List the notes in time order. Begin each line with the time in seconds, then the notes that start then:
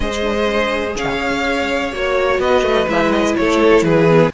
0.00 G#3 G#4 C5 D#5
0.96 C#4 C#5 F5
1.91 A#3 F#4 C#5
2.39 B3 B4 D#5
2.62 A3
2.87 G#3 E4 E5
3.11 D#5
3.36 A3 A4 C#5
3.81 E3 G#4 B4
4.08 B3